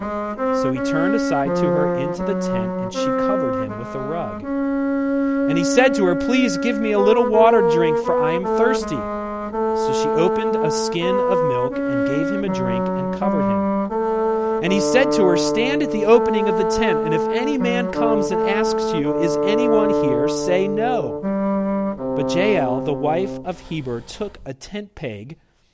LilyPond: \new Staff \with { instrumentName = "bassoon" } { \time 4/4 \tempo 4 = 82 gis8 c'8 cis'4 f4 fis4 | c'4 gis4 cis'2~ | cis'4. b8 ais4 b8 a8 | gis4 a2 b4 |
cis'4 fis4 g4 a4 | d2 a2 | fis8 d8 a4 d2~ | d4 g4 c2 | }